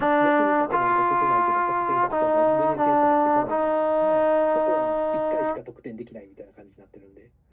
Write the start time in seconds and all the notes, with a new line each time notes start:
0.00 D4
0.72 F4
2.10 D#4
2.76 D4
3.49 D#4